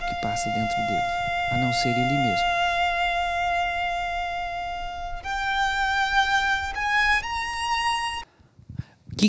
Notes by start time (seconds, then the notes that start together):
0.00 F5
5.23 G5
6.75 G#5
7.22 A#5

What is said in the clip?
que passa dentro dele, a não ser ele mesmo. Que,